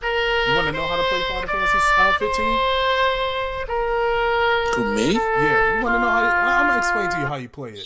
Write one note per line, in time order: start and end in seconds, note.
0.02 0.73 A#4
0.73 1.46 C5
1.47 2.20 D5
2.20 3.66 C5
3.68 5.14 A#4
5.14 5.85 A4
5.85 7.30 F4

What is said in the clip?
You want to know how to play Final Fantasy uh, 15? Who me? Yeah, you want to know how? To, I'm gonna explain to you how you play it.